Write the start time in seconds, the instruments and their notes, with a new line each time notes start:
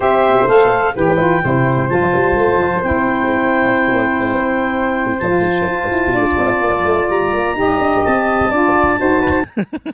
0.00 tuba C4, saxophone G4, flute C5, clarinet E5
0.46 tuba A3, saxophone A4, clarinet F5
0.95 tuba E3, saxophone G4, flute B4, clarinet G5
1.17 saxophone F4
1.42 tuba C3, saxophone E4, flute C5
1.89 tuba F3, saxophone F4, clarinet A5
2.12 tuba G3
2.36 tuba A3
2.57 tuba F3
2.82 tuba C4, saxophone E4, clarinet G5
5.19 tuba F3, saxophone F4, clarinet A5
5.66 tuba F4
5.91 tuba E4
6.12 tuba D4, flute D5
6.37 tuba C4
6.60 tuba A#3
6.83 tuba A3
7.09 tuba G3, clarinet A#5
7.33 tuba A#3
7.54 tuba D#4, saxophone G4, flute D#5
7.79 tuba D4
8.04 tuba C4, clarinet A5
8.51 tuba D4, saxophone F4, flute D5
8.97 tuba D#4, saxophone F#4, flute C5
9.21 flute B4
9.30 flute C5